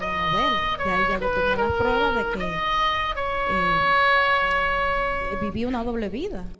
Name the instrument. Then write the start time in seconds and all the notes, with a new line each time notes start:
oboe
0.00 D#5
0.78 C#5
1.21 B4
1.57 A#4
2.39 D#5
3.15 C#5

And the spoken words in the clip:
uno ver. Ya, ya yo tenía las pruebas de que eh, viví una doble vida